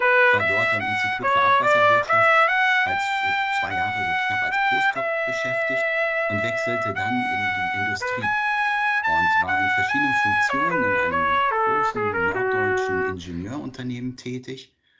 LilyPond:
\new Staff \with { instrumentName = "trumpet" } { \time 4/4 \tempo 4 = 146 b'4 e''4 fis''4 cis''4 | d''4 e''4 fis''4 g''4~ | g''4 fis''2 g''4 | e''1~ |
e''4 fis''2~ fis''8 b'8 | gis''2 a''4 fis''4 | gis''4. cis''8 b'4 cis''4 | a'4 gis'8 ais'8 fis'2 | }